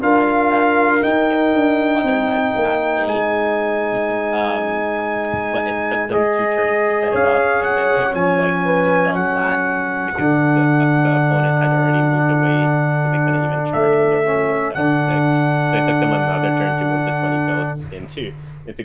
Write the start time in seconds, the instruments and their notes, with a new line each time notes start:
0.00 tuba D4, trombone F4, horn A#4, trumpet F5
1.00 trombone D#4, tuba D#4, trumpet G5
1.53 tuba D4
2.01 tuba C4, horn C5
2.56 tuba A#3
3.06 tuba G#3, trumpet G#5
6.11 trombone G#4, trumpet D#5
7.09 tuba C#4, horn C#5, trumpet F5
7.63 trumpet F#5
8.11 tuba F3, trombone C#4, trumpet G#5
8.64 horn B4
9.14 tuba F#3, horn A4, trumpet F#5
10.18 tuba D3, trombone D4
13.72 tuba A3, trumpet E5
14.24 trombone C#4
14.73 tuba D3, trombone D4, trumpet F#5